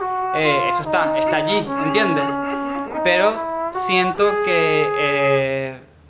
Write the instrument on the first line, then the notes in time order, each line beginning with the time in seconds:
trombone
0.00 F#4
0.42 F4
0.84 D#4
1.65 C#4
2.93 D#4
3.33 E4
3.73 F#4
4.17 G#4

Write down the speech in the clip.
Eh, eso está, está allí, ¿entiendes? Pero siento que eh,